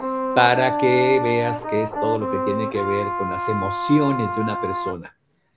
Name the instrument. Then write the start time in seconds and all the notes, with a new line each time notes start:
trombone
0.00 C4
0.51 D4
1.63 D#4
1.94 D4
2.19 C4
2.74 F4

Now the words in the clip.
para que veas que es todo lo que tiene que ver con las emociones de una persona.